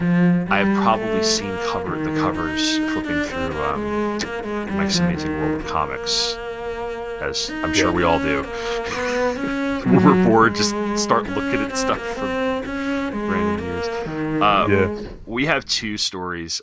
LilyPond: \new Staff \with { instrumentName = "cello" } { \time 4/4 \tempo 4 = 128 f4 g4 a4 ais4 | dis4 dis'4. d'8 c'8 ais8 | gis4 ais8 gis8 g8 f8 dis4 | ais1 |
dis'4 cis'4 ais4 b4 | cis'4 fis4 gis2 | cis'4 c'8 ais8 c'4 cis'4 | gis4 ais4 dis4 gis4 | }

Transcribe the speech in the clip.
I have probably seen cover the covers flipping through um, Mike's Amazing World of Comics, as I'm sure Yeah. we all do. We're bored, just start looking at stuff from random years. Uh, yeah. We have two stories.